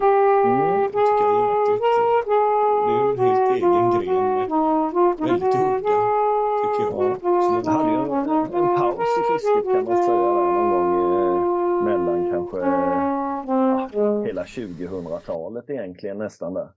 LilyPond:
\new Staff \with { instrumentName = "saxophone" } { \time 4/4 \tempo 4 = 134 g'2 gis'2 | ais'4 gis'2 fis'4 | f'4 fis'4 dis'4 f'8 dis'16 f'16 | fis'4 gis'2~ gis'8 fis'8 |
f'4 dis'4 cis'8 dis'8 f'4 | ais'4 gis'8 fis'8 f'2~ | f'1 | cis'2 c'4 gis4 | }